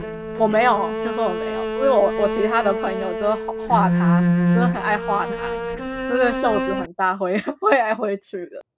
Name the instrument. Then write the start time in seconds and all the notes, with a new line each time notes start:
cello
0.00 A3
3.70 F3
4.75 A#3
5.78 C4